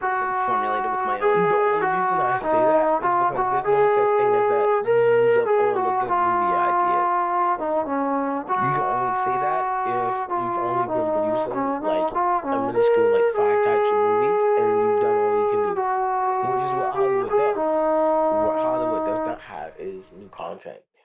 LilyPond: \new Staff \with { instrumentName = "trombone" } { \time 4/4 \tempo 4 = 99 fis'2 gis'4 fis'4 | dis'4 f'8 fis'8 gis'2 | ais'4 gis'8 fis'8 f'2~ | f'8 dis'8 cis'4 fis'2~ |
fis'4 f'4 dis'4 cis'8 dis'8 | f'8 cis'8 ais'4 gis'2~ | gis'2 fis'2 | g'8 gis'8 dis'2. | }